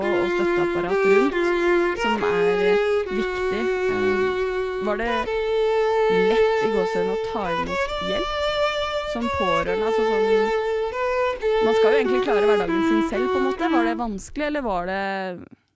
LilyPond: \new Staff \with { instrumentName = "violin" } { \time 4/4 \tempo 4 = 137 f'2 g'4 f'4~ | f'8 ais'8 gis'2 fis'4~ | fis'2.~ fis'8 b'8 | a'1~ |
a'4 b'8 cis''8 d''2~ | d''4 cis''4 a'2~ | a'4 b'4 a'4. fis'8 | gis'4 e'4 fis'4 e'4 | }